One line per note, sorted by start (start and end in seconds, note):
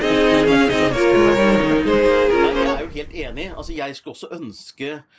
0.00 0.46 C4
0.00 0.47 D#4
0.00 0.92 G#4
0.00 0.46 D#5
0.46 0.69 C#4
0.46 0.68 C#4
0.46 0.69 F5
0.68 0.91 C4
0.68 0.91 D#4
0.68 0.91 D#5
0.91 1.14 A#3
0.91 1.37 F4
0.91 1.84 A#4
0.91 1.83 C#5
1.14 1.36 G#3
1.36 1.59 G3
1.36 2.28 D#4
1.61 1.84 D#3
1.84 2.05 G#3
1.84 2.75 G#4
1.84 2.28 C5
2.05 2.28 A#3
2.28 2.51 C#4
2.28 2.51 F4
2.28 2.51 A#4
2.51 2.74 A#3
2.51 2.74 C#4
2.51 2.65 C5
2.65 2.77 C#5